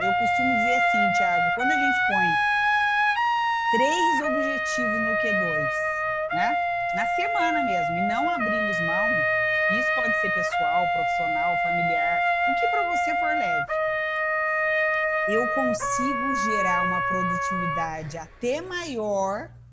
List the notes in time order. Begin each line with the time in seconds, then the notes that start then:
0.00 F5
1.58 F#5
2.11 G#5
3.15 A#5
4.23 D#5
6.29 F5
8.39 D#5
10.51 F5
13.68 D#5
15.80 C#5